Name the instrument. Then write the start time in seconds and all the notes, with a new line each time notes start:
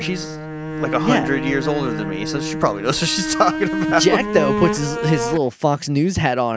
cello
0.00 D#3
2.98 D#4
4.17 G#3
4.76 A#3